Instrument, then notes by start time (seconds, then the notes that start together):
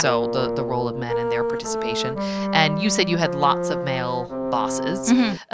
bassoon
0.00 A#2
1.07 A#3
1.63 A3
2.14 G3
3.20 F3
4.28 C3